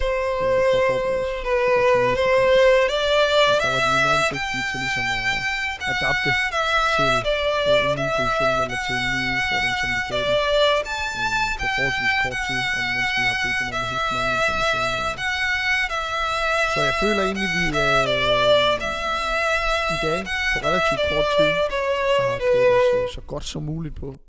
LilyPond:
\new Staff \with { instrumentName = "violin" } { \time 4/4 \tempo 4 = 83 c''2 b'4 c''4 | d''4 e''4 g''2 | fis''4 e''4 d''4 e''4 | fis''2 d''4 a''4 |
g''4 fis''2 e''4~ | e''4 fis''4 e''2 | fis''8 e''8 d''4 e''2 | fis''8 e''8 d''4 cis''4 b'4 | }